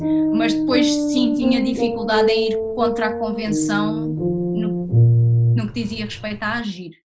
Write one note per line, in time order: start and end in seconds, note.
0.00 0.70 D#4
0.70 1.40 D4
1.41 1.76 C4
1.78 2.11 A#3
2.11 2.78 A3
2.78 3.46 A#3
3.46 4.16 D#3
4.19 4.89 F3
4.91 5.61 A#2